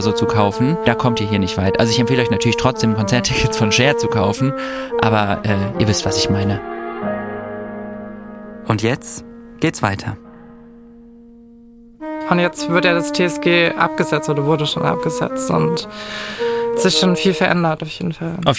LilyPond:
\new Staff \with { instrumentName = "bassoon" } { \time 4/4 \tempo 4 = 110 ais4 a2 ais4~ | ais4 a8 g8 a4 ais4 | c'4 ais8 gis8 g8 f8 dis4 | ais1~ |
ais1~ | ais2 dis'4 d'4~ | d'4 dis'2 b4 | c'8 ais8 gis4 ais4 dis4 | }